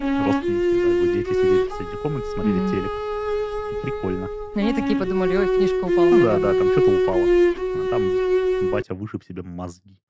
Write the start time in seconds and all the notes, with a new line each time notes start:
0.00 C#4
0.42 F4
1.25 F#4
1.69 G#4
4.60 C#4
5.03 F#4
5.87 F4
6.28 F#4
7.12 F4
7.56 F#4